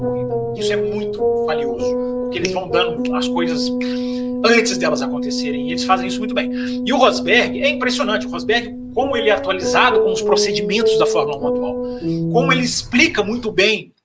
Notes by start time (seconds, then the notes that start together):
0.00 B3
0.29 A#3
0.56 G#3
1.18 A#3
1.78 B3
2.41 F#3
2.69 A#3
2.96 B3
9.00 C#4
9.61 B3
9.89 A3
10.19 G#3
10.78 A3
11.41 B3
12.01 E3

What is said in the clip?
corrida. Isso é muito valioso, porque eles vão dando as coisas antes delas acontecerem, e eles fazem isso muito bem. E o Rosberg é impressionante, o Rosberg, como ele é atualizado com os procedimentos da Fórmula 1 atual, como ele explica muito bem